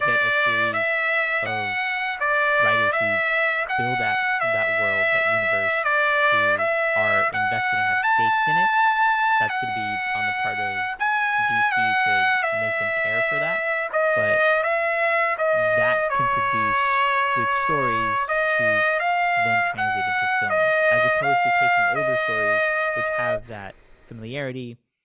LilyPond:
\new Staff \with { instrumentName = "trumpet" } { \time 4/4 \tempo 4 = 82 d''4 e''4 fis''4 d''4 | e''4 fis''4 e''2 | d''4 e''4 fis''4 a''4~ | a''4 fis''2 gis''4 |
fis''4 e''2 dis''4 | e''4 dis''4 cis''2~ | cis''4 dis''4 f''4 fis''4 | dis''4 f''4 dis''2 | }